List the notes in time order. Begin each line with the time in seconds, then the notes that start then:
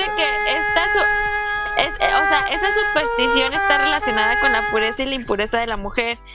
0.00 G#4
1.99 G4
2.52 G#4
3.00 A#4
3.52 G4
4.00 G#4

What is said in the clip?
Dice que esta su- es, eh, o sea, esa superstición está relacionada con la pureza y la impureza de la mujer